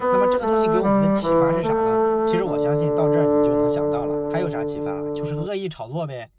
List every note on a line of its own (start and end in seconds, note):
0.00 0.38 B3
0.42 0.81 A3
0.81 1.21 G3
1.21 1.62 E3
1.62 2.43 A3
2.43 5.47 D3